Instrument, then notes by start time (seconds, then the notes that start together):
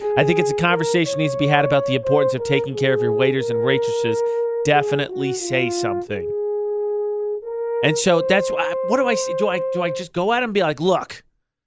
horn
0.00 G#4
0.69 A#4
1.03 C#5
2.03 C5
2.37 A#4
2.71 G#4
3.37 A#4
4.71 G#4
5.08 F#4
5.39 F4
6.08 G#4
7.42 A#4
8.04 C5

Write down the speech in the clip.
I think it's a conversation needs to be had about the importance of taking care of your waiters and waitresses. Definitely say something. And so that's why. What do I? Do I do I just go at him and be like, "Look,